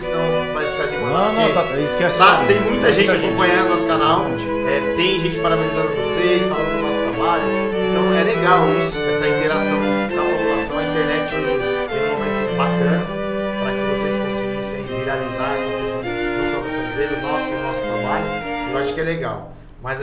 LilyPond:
<<
  \new Staff \with { instrumentName = "violin" } { \time 4/4 \tempo 4 = 101 d''4 fis''4 e''4 d''4 | e''8 d''8 cis''2 b'4~ | b'4 cis''4 d''4 e''8 d''8 | cis''4 d''4 e''4 fis''4 |
g''8 f''8 a''4 g''2 | f''8 e''8 d''2.~ | d''4 dis''2 f''4 | g''2 f''2 | }
  \new Staff \with { instrumentName = "violin" } { \time 4/4 b'4 cis''8 b'8 cis''4 b'4~ | b'4 a'2 b'4~ | b'4 a'2 b'4 | a'2 b'8 cis''8 d''8 c''8 |
b'4 c''4 d''4 e''16 b16 d''8 | c''2 b'2~ | b'4 c''2 ais'4~ | ais'4 c''2 ais'8 gis'8 | }
  \new Staff \with { instrumentName = "viola" } { \time 4/4 fis'1 | e'1~ | e'2 fis'4 e'4~ | e'4 fis'4 g'4 a'4 |
d'4 f'8 e'8 d'4 g'4 | a'2 g'2~ | g'2 gis'4 f'4 | dis'2. d'4 | }
  \new Staff \with { instrumentName = "cello" } { \time 4/4 b4 ais2 b8 a8 | gis4 a2 gis4~ | gis4 a4 gis8 fis8 gis4 | a8 g8 fis4 e4 d4 |
g4 a4 b4 c'8 b8 | a8 g8 f4 g2~ | g4 c'2 d'4 | dis'8 d'8 c'8 ais8 gis4 ais4 | }
>>